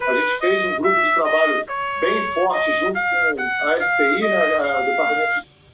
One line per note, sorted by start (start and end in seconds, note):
0.00 0.40 B4
0.40 0.82 D#5
0.83 1.24 E5
1.24 1.66 D#5
1.68 2.51 C#5
2.51 2.93 D#5
2.94 3.36 F5
3.37 3.79 F#5
3.79 4.21 F5
4.21 4.63 D#5
4.63 5.44 F5